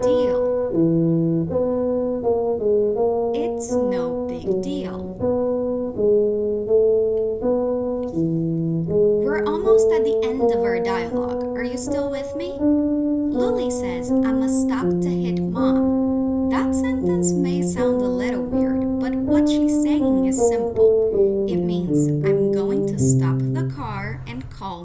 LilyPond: \new Staff \with { instrumentName = "tuba" } { \time 4/4 \tempo 4 = 81 b4 e4 b4 ais8 gis8 | ais4 b4 fis4 b4 | gis4 a4 b4 e4 | gis4 a4 ais4 b4 |
cis'4 d'4 b4 c'4 | f4 c'2 f4 | b4 c'4 d'4 c'8 ais8 | a8 g8 f8 d8 g4 c4 | }